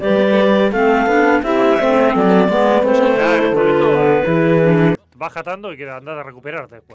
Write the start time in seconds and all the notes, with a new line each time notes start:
0.00 G3 G4 B4 D5
0.70 A3 C4 A4 F5
1.06 B3 D4
1.42 C4 E4 G4 E5
1.79 A3 C4 C5
2.12 F#3 A4 D5
2.48 G#3 B3 B4
2.82 A3 C4 C5
3.17 E4 A4
3.52 D3 F4 B4
3.91 B3
4.24 E3 E4 G#4
4.62 D4